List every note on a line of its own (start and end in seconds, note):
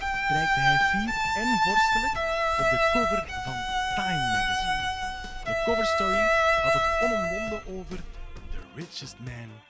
0.00 1.07 G5
1.07 2.15 A5
2.15 3.24 E5
3.28 5.44 F#5
5.44 7.63 E5